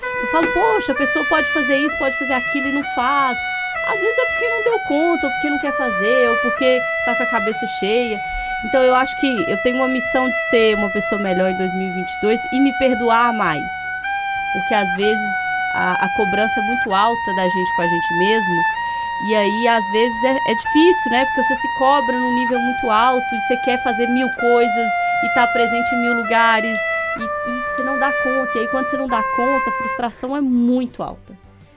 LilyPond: \new Staff \with { instrumentName = "trumpet" } { \time 4/4 \tempo 4 = 64 b'4 d''4 e''4 fis''4 | e''4 fis''4 d''4 e''4 | fis''2 e''2 | fis''2. g''4 |
fis''4 g''4 ais''4 a''4 | ais''2 a''4 ais''4 | g''2 f''2 | e''4 d''2 c''4 | }